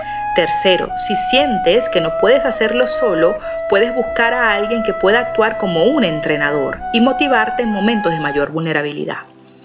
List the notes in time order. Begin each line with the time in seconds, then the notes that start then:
0.00 G#5
0.86 F#5
1.72 E5
2.54 D#5
3.41 E5
6.78 F#5
7.59 G#5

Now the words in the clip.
Tercero, si sientes que no puedes hacerlo solo, puedes buscar a alguien que pueda actuar como un entrenador y motivarte en momentos de mayor vulnerabilidad.